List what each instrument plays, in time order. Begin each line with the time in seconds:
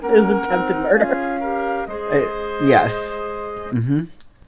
0.00 bassoon A#3, clarinet C#4, oboe A#4, flute F#5
0.46 bassoon C4, clarinet D#4
0.90 bassoon C#4, clarinet F4, oboe G#4, flute F5
1.40 clarinet G4, oboe A#4
1.86 bassoon G#3, clarinet G#4, oboe C5, flute D#5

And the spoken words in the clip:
Is attempted murder. Uh, yes. Mm-hmm.